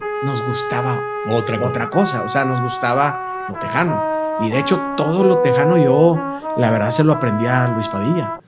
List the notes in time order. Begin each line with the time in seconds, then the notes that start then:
0.00 G#4
1.92 F#4
3.53 E4
3.86 D#4
4.52 C#4
5.16 B3
6.12 C#4
6.42 D#4
7.11 E4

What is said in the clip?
nos gustaba Otra cosa. otra cosa. O sea, nos gustaba lo tejano. Y de hecho, todo lo tejano yo, la verdad, se lo aprendí a Luis Padilla.